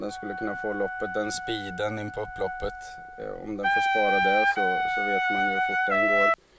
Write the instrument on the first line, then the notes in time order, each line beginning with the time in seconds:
trumpet
0.00 F#5
3.63 G5
4.55 F#5
5.90 E5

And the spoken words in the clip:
den skulle kunna få loppet. Den speeden in på upploppet. Eh, om den får spara det så, så vet man ju hur fort den går.